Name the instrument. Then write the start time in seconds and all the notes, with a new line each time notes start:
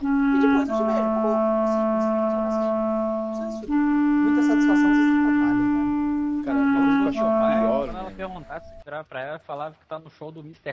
clarinet
0.00 C#4
0.67 A3
3.67 D4
6.44 C#4
7.13 A3